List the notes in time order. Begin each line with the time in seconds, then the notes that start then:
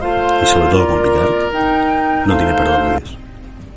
0.00 A3 F4 C5 F5
0.75 A#3 A#4 D5
1.51 D#4 G5
2.26 A3 C5 F5